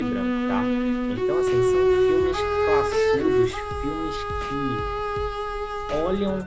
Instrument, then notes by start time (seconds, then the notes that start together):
viola
0.00 B3
1.17 F#4
2.33 G#4
2.91 A4
3.19 F#4
3.52 G#4